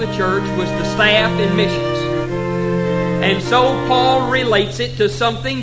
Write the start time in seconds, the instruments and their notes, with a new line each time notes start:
0.00 cello G3, viola D#4, violin A#4 D#5
1.14 cello F3, viola F4, violin D5
1.71 cello D#3
2.29 cello F3, violin A4 C5
2.83 viola D#4
3.41 cello A#2, viola D4, violin F4 A#4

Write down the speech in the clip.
the church was the staff and missions. And so Paul relates it to something